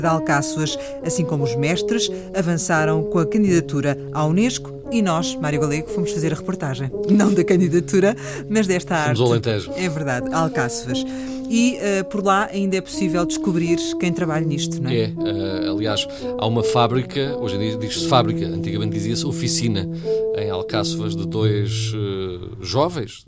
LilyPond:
\new Staff \with { instrumentName = "tuba" } { \time 4/4 \tempo 4 = 87 dis'4 cis'8 b8 ais8 gis8 fis4 | gis4 cis2 cis'8 c'8 | ais8 gis8 fis4 gis4 cis4~ | cis2 cis'8. c'8 ais8 c'16~ |
c'8. cis'2 dis'4 e'16~ | e'8. e4~ e16 e'8 dis'8 cis'8 b8 | a8 fis8 b4 e2~ | e4 a4 e4 a,4 | }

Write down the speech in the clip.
de Alcáçoas, assim como os mestres, avançaram com a candidatura à Unesco e nós, Mário Galego, fomos fazer a reportagem. Não da candidatura, mas desta arte. Fomos ao Alentejo. É verdade, Alcáçovas. E uh, por lá ainda é possível descobrir quem trabalha nisto, não é? É. Uh, aliás, há uma fábrica, hoje em dia diz-se fábrica, antigamente dizia-se oficina, em Alcáçovas de dois uh, jovens